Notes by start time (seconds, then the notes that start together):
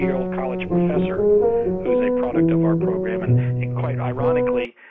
0.00 F#3
0.70 F3
0.94 F#3
1.16 G#3
1.41 A#3
1.64 F#3
1.85 B3
2.33 E3
2.79 F#3
3.26 B2
4.19 B3